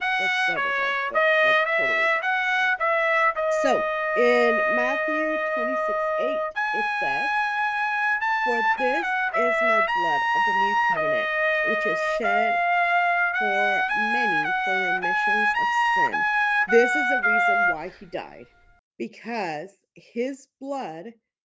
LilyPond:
\new Staff \with { instrumentName = "trumpet" } { \time 4/4 \tempo 4 = 108 fis''4 cis''4 dis''4 e''4 | fis''4 e''4 dis''2~ | dis''2.~ dis''8. gis''16~ | gis''2~ gis''8. a''4 gis''16~ |
gis''16 fis''8 e''4 ais''2 dis''16~ | dis''2 f''2 | fis''4 gis''4 fis''4 gis''4 | ais''4 gis''4 fis''4 f''4 | }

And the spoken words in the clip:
or sort of dead, but like totally dead. So in Matthew 26 8, it says, For this is my blood of the new covenant, which is shed for many for remissions of sin. This is the reason why he died, because his blood